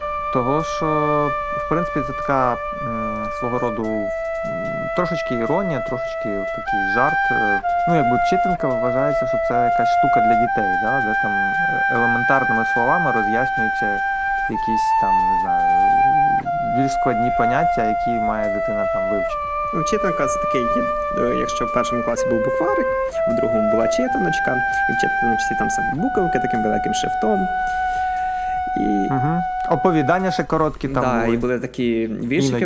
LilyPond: \new Staff \with { instrumentName = "flute" } { \time 4/4 \tempo 4 = 63 d''1 | e''2. g''4 | f''4 e''4 f''4 g''4~ | g''2.~ g''16 a''8.~ |
a''16 g''4 f''2 e''8.~ | e''16 d''2. c''8.~ | c''16 e''4 g''2 fis''8.~ | fis''1 | }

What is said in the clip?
Того, що, в принципі, це така свого роду трошечки іронія, трошечки такий жарт. Е, ну, якби читинка вважається, що це якась штука для дітей, да? де там е, елементарними словами роз'яснюються якісь там, не знаю, більш складні поняття, які має дитина там вивчити. Читанка це такий, е, якщо в першому класі був букварик, в другому була читаночка, і в читаночці там саме буковки таким великим шрифтом. І... Угу. Оповідання ще короткі там. Да, були. І були такі віршики Іноді.